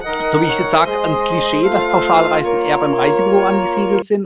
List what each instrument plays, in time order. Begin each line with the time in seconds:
0.00 bassoon D#3, saxophone A#4 D#5, violin F#5
0.46 saxophone C#5
0.84 bassoon G#3, saxophone G#4 C5, violin D#5
1.62 bassoon A3, saxophone F4, violin F5
2.42 bassoon A#3, saxophone A#4, violin C#5